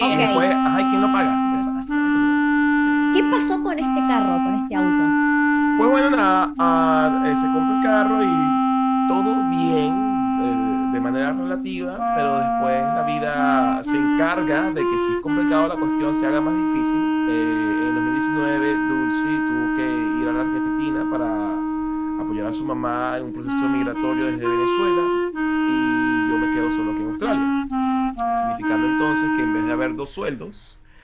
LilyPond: \new Staff \with { instrumentName = "clarinet" } { \time 4/4 \tempo 4 = 64 c'2 d'2 | c'4 d'2 c'4~ | c'1~ | c'8. ais4. c'8 d'8 dis'8 f'16~ |
f'16 d'8 dis'2.~ dis'16~ | dis'1~ | dis'4 cis'8 dis'8 f'4 dis'4~ | dis'4 cis'8 c'8 ais8 dis'4. | }